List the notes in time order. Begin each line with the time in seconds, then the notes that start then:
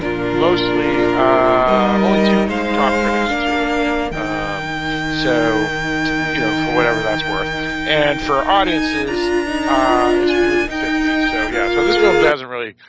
0.00 A#2 D4 F4 A#4
1.65 G3 D#4 A#4 D#5
2.47 G#3 C5 F5
3.28 A#3 D4 A#4
4.11 D#3 D#4 G5
8.23 D#4
8.65 G#5
9.06 D4 F4 A#5
9.46 D#4
9.88 F4
10.27 G#5
10.66 D#4 G5
11.51 A#3 F4 F5
11.94 G#4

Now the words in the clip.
mostly uh, only two cr- top critics too. Um, so you know for whatever that's worth, and for audiences. Uh, it's fewer than 50. So yeah, so this film hasn't really